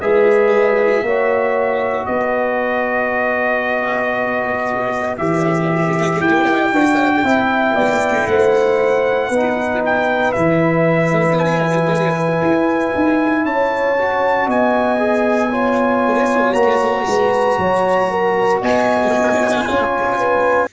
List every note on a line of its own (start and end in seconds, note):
0.00 1.02 G#3
0.00 1.05 G#4
0.00 1.04 B4
0.00 2.05 E5
1.02 2.05 A#3
1.02 5.19 F#4
1.02 2.07 C#5
2.05 5.18 B3
2.05 7.24 B4
2.05 5.16 D#5
5.17 6.20 E3
5.17 6.74 G4
5.17 6.20 E5
6.20 6.71 E4
6.20 8.27 G5
6.71 7.23 D4
6.71 7.25 F#4
7.23 7.74 C4
7.23 9.31 E4
7.23 7.74 E5
7.74 8.26 B3
7.74 8.26 D5
8.27 9.29 A3
8.27 9.29 C5
8.27 9.82 F#5
9.29 10.33 B3
9.29 10.35 D#4
9.29 13.42 B4
9.85 10.32 G5
10.32 12.41 E3
10.32 13.97 E4
10.32 11.35 E5
11.38 13.45 G#5
12.41 12.93 E4
12.95 13.44 D#4
13.44 14.47 C#4
13.44 14.46 C#5
13.44 14.48 A5
13.98 14.98 F#4
14.46 16.53 B3
14.46 15.50 D#5
14.46 16.52 G#5
14.98 15.50 G#4
15.50 16.54 F4
15.50 17.05 C#5
16.52 17.05 A#3
16.52 19.64 F#4
16.52 18.59 A#5
17.06 17.57 G#3
17.06 17.59 B4
17.58 18.61 F#3
17.58 18.10 C#5
18.10 18.61 A#4
18.61 19.65 B3
18.61 19.64 D#5
18.61 20.67 G#5
19.65 20.67 C#4
19.65 20.67 F4
19.65 20.18 C#5
20.18 20.67 B4